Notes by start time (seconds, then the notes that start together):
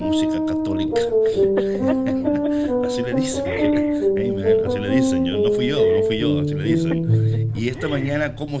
0.00 D#4
0.92 A#3
1.10 A3
1.35 G3
1.78 C4
2.23 D4
2.67 B3
3.11 C4
3.33 C#4
3.58 D4
4.00 G3
4.43 A3
4.65 B3
4.87 C4
5.32 G#3
5.75 A3
6.18 D3
6.65 E3
7.06 A2